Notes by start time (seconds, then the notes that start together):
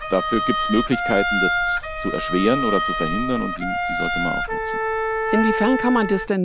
0.00 D#5
0.90 F5
1.82 D#5
3.59 F5
4.48 A4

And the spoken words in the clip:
dafür gibt es Möglichkeiten, das zu erschweren oder zu verhindern und die, die sollte man auch nutzen. Inwiefern kann man das denn